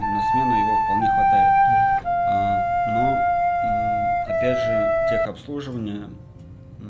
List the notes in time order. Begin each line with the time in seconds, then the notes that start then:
0.00 A5
1.00 G5
2.04 F5
4.26 E5